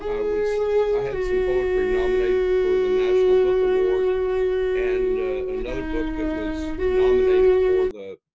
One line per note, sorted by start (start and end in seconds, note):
0.00 1.12 G#4
1.12 5.65 F#4
5.66 6.78 D#4
6.78 7.91 F#4